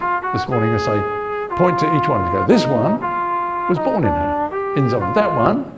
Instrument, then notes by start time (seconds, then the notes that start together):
trombone
0.00 F4
0.22 F#4
0.51 G#4
1.50 F4
2.50 D#4
3.01 F4
3.75 D#4
4.01 D4
4.51 G4
5.00 F4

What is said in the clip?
this morning and say, point to each one and go, This one was born in her, in Zion. That one,